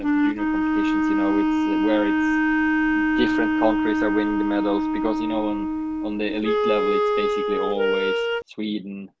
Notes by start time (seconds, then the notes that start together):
0.00 D4
0.34 D#4
6.42 G#4
7.75 A#4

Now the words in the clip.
of junior competitions. You know, it's where it's different countries are winning the medals because you know on on the elite level it's basically always Sweden,